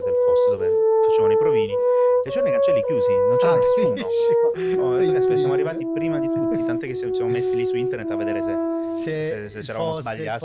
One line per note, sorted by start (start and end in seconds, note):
0.00 0.57 B4
0.57 1.68 A4
1.68 2.25 B4
2.26 2.83 C#5
2.83 3.97 B4
4.00 4.54 A#4
4.54 5.69 F#4
5.71 6.85 E4
6.86 7.99 F#4
7.99 9.13 E4